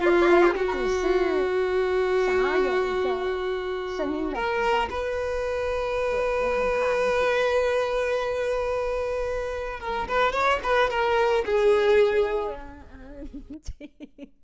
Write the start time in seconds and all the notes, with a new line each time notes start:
0.00 F4
0.55 F#4
4.34 A#4
4.90 B4
9.80 A#4
10.08 B4
10.32 C#5
10.63 B4
10.89 A#4
11.45 G#4